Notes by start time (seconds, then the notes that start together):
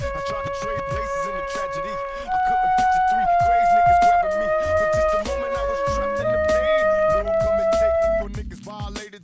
0.00 C#5
2.25 F#5
3.25 F5
4.22 D#5
5.25 C#5
6.22 D#5
7.23 E5